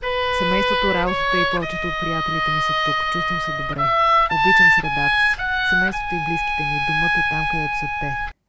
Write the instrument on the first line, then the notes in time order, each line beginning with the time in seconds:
oboe
0.02 B4
1.06 C#5
1.61 D#5
3.77 E5
4.29 A5
4.83 G#5
5.38 F#5
5.92 G#5